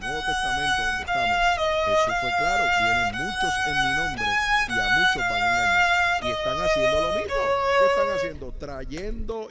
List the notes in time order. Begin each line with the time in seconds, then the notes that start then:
0.00 F#5
1.07 F5
1.58 D#5
2.09 F5
3.13 F#5
4.17 G#5
4.69 F#5
5.17 F5
6.21 D#5
7.28 C#5